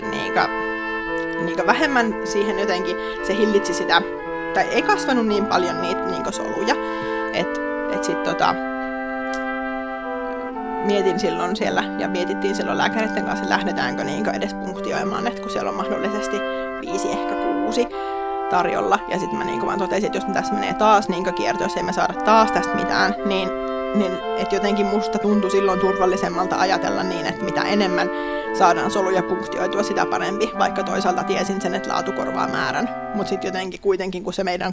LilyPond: <<
  \new Staff \with { instrumentName = "flute" } { \time 4/4 \tempo 4 = 57 c''4 b'4 c''4 b'4~ | b'4 a'4 c''4 d''4 | e''2 fis''4 g''4~ | g''2 d''4 e''4 |
f''4 g''4 a''4 g''4 | a''4 g''8 f''8 e''4 f''4 | d''4 e''4 d''4 cis''4 | d''2 e''2 | }
  \new Staff \with { instrumentName = "oboe" } { \time 4/4 a'4. gis'8 a'2 | gis'4 e'4 a'4. g'8~ | g'2 a'4 b'4~ | b'2. c''4 |
b'4 c''2.~ | c''4 d''4 c''2 | d''4 a'2.~ | a'4 g'2. | }
  \new Staff \with { instrumentName = "clarinet" } { \time 4/4 e'2. f'4 | e'8 d'8 c'4 e'4 d'4 | c'2. d'4~ | d'2 g'2 |
f'4 g'4 f'4 c'4 | f'4 d'4 g'4 a'4 | g'4 e'4 f'4 e'4 | f'4 b4 c'4 b4 | }
  \new Staff \with { instrumentName = "bassoon" } { \time 4/4 a4 e4 a4 d4 | e4 a,4 a4 b4 | c'4. b8 a4 g4~ | g2. c'4 |
d'4 e'4 f'4 e'4 | f'4 b4 c'4 a4 | b4 cis'4 d'4 a4 | d4 g4 c2 | }
>>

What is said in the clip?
niinkä, niinkä vähemmän siihen jotenkin, se hillitsi sitä, tai ei kasvanut niin paljon niitä niinkä soluja, että et sitten tota, mietin silloin siellä, ja mietittiin silloin lääkäreiden kanssa, että lähdetäänkö niinkö edes punktioimaan, että kun siellä on mahdollisesti viisi, ehkä kuusi tarjolla. Ja sitten mä niinku vaan totesin, että jos me tässä menee taas niinku kierto, jos ei me saada taas tästä mitään, niin, niin että jotenkin musta tuntui silloin turvallisemmalta ajatella niin, että mitä enemmän saadaan soluja punktioitua, sitä parempi, vaikka toisaalta tiesin sen, että laatu korvaa määrän. Mutta sitten jotenkin kuitenkin, kun se meidän